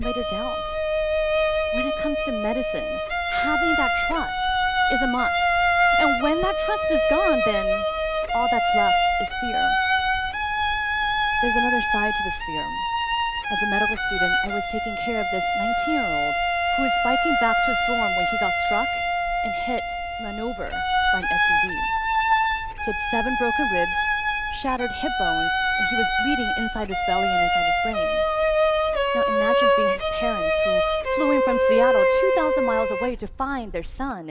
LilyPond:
\new Staff \with { instrumentName = "violin" } { \time 4/4 \tempo 4 = 58 dis''2. f''4 | fis''4 f''4 dis''2 | f''4 fis''4 gis''2 | ais''4 gis''8 fis''8 f''2~ |
f''1 | fis''8 gis''8 a''4 gis''2 | fis''2 f''4 dis''4 | cis''4 dis''4 c''2 | }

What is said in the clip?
made her doubt. When it comes to medicine, having that trust is a must. And when that trust is gone, then all that's left is fear. There's another side to this fear. As a medical student, I was taking care of this 19 year old who was biking back to his dorm when he got struck and hit, run over by an SUV. He had seven broken ribs, shattered hip bones, and he was bleeding inside his belly and inside his brain. Now imagine being his parents who flew in from Seattle 2,000 miles away to find their son